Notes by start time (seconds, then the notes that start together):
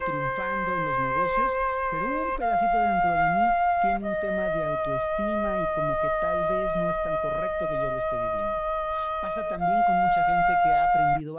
0.00 C5
2.40 F5
4.01 D#5
9.58 F5